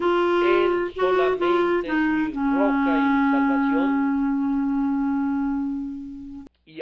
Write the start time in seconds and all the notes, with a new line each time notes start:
0.00 F4
0.95 F#4
1.37 F4
1.85 D#4
2.31 C#4